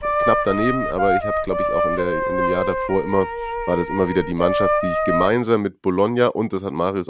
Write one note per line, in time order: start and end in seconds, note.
0.01 0.45 D5
0.45 0.93 D#5
0.97 1.21 F5
1.21 1.45 D#5
1.49 1.97 D5
1.97 2.88 C5
2.88 4.33 A#4
4.38 4.79 D5
4.79 5.28 D#5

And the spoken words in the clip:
knapp daneben, aber ich habe, glaube ich, auch in, der, in dem Jahr davor immer, war das immer wieder die Mannschaft, die ich gemeinsam mit Bologna und das hat Marius